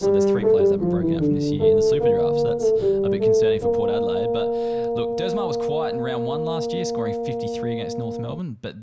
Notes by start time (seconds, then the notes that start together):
0.01 G3
0.43 A3
0.57 G3
0.80 F3
1.00 E3
1.18 D3
1.59 A3
2.00 A#3
2.60 A3
2.80 G3
3.19 A3
3.61 A#3